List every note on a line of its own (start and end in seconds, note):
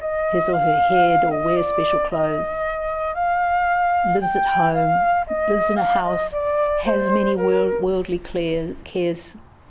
0.00 0.53 D#5
0.53 1.31 F5
1.31 1.56 D#5
1.56 2.09 D5
2.10 3.14 D#5
3.14 4.19 F5
4.20 4.73 G5
4.73 5.26 F5
5.26 5.76 D#5
5.76 6.02 F5
6.03 6.30 D#5
6.31 6.84 D5
6.84 7.36 C5
7.36 7.89 A#4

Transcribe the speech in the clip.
his or her head or wear special clothes, lives at home, lives in a house, has many world, worldly cares